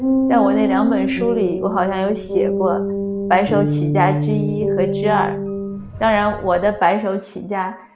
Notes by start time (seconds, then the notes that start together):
0.00 C4
1.15 F#3
2.28 G3
3.48 D3
4.60 G3